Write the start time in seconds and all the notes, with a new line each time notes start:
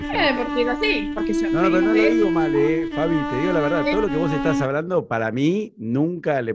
0.00 D4
1.17 E4
2.91 D4
4.07 C#4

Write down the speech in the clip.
Eh, porque es así, porque se- No, no, pero no lo digo mal, eh. Fabi, te digo la verdad, todo lo que vos estás hablando, para mí, nunca le